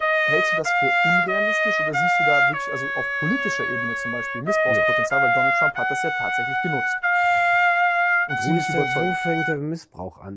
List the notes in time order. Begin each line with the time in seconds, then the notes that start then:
0.00 D#5
0.64 F5
1.27 D#5
1.93 F5
2.53 C#5
4.46 D#5
5.10 F5
5.74 F#5
7.02 F5
8.29 F#5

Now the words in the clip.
hältst du das für unrealistisch oder siehst du da wirklich, also auf politischer Ebene zum Beispiel, Missbrauchspotenzial, weil Donald Trump hat das ja tatsächlich genutzt. Und Wo, ist der, wo fängt der Missbrauch an?